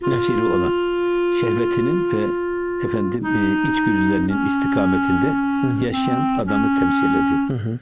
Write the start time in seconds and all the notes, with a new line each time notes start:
0.00 F4
3.21 D#4
4.28 C#4
5.89 C4
6.43 C#4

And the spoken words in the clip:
esiri olan, şehvetinin ve efendim e, içgüdülerinin istikametinde yaşayan adamı temsil ediyor.